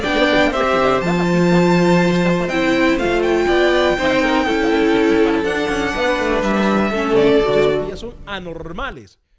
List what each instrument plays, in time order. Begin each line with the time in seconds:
0.00 cello B3, viola D4, violin D5 G5
0.50 cello C4, viola G4, violin C5 E5
1.00 cello F3, viola F4, violin A5
2.47 cello C4, viola E4, violin G5
2.96 cello A3, viola F4, violin F5
3.22 violin G5
3.46 cello B3, violin D5
3.98 cello C4, viola D#4, violin C5
4.22 violin A#4
4.45 cello C#4, viola E4, violin A4
5.43 cello D4, viola D4, violin F#5
5.69 cello C#4
5.93 cello B3, violin B4
6.19 cello A3
6.42 cello G3, violin E5
6.90 cello A3, viola C#4, violin A4
7.15 violin D5
7.40 cello D3, viola F#4